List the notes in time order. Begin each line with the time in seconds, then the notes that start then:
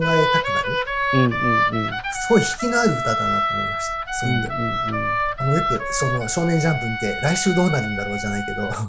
0.00 B4
0.43 C#5
0.63 B4
0.86 C#5
1.30 D5
1.72 E5
1.91 F#5
2.03 G5
2.14 F#5
2.58 E5
4.06 F#5
4.49 E5
4.91 D5
5.37 E5
5.79 C#5
6.20 F#5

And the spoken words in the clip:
えたくなる。うんうんうん。すごい引きのある歌だなと思いました。そういう意味で。うんうんうん。あの、よく、その、少年ジャンプ見て、来週どうなるんだろうじゃないけど、